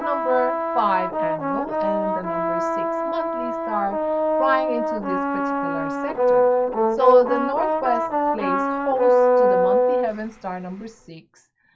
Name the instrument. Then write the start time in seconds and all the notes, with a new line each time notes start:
trombone
0.00 E4
1.12 D#4
1.39 C#4
1.67 D#4
2.23 E4
3.90 D#4
5.01 C#4
6.16 B3
6.73 A3
6.97 B3
7.27 C#4
7.59 D#4
7.82 E4
8.10 D4
8.39 C#4
8.95 B3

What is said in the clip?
number 5 annual and the number 6 monthly star flying into this particular sector. So the Northwest plays host to the monthly heaven star number 6